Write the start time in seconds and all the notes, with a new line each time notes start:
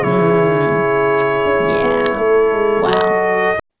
0.00 C#3 E4 G#4 C#5
1.44 C#4
1.82 B3
2.16 A3 A4
2.52 G#3
2.84 F#3 F#4
2.90 D#5